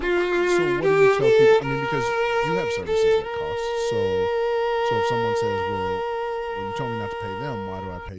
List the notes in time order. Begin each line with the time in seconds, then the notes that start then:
0.01 F4
0.81 G4
1.21 A4
1.62 A#4
2.86 A4
3.24 A#4